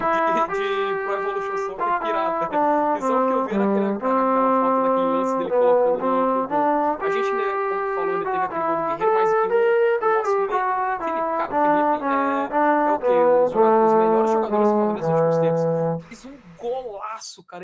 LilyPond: \new Staff \with { instrumentName = "trombone" } { \time 4/4 \tempo 4 = 120 e'4 g'2~ g'8 f'8 | e'4 d'4 c'4 g4 | c'2. b4 | c'4 d'4 g'2~ |
g'8 fis'8 e'4 a'4 ais'4 | a'8 g'8 fis'4 e'4 d'4 | cis'4 d'4 b4 a4~ | a4 gis4 e2 | }